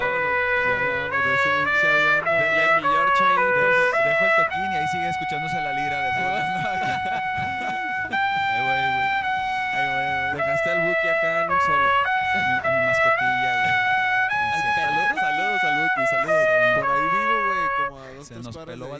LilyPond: \new Staff \with { instrumentName = "trumpet" } { \time 4/4 \tempo 4 = 107 b'2 cis''4 d''4 | e''4 cis''4 b'4 e''4 | fis''1~ | fis''2~ fis''8 g''4.~ |
g''8 fis''2 e''4.~ | e''8 cis''4 fis''4 e''4 fis''8~ | fis''4. gis''4. fis''4~ | fis''8 e''8 dis''4 cis''2 | }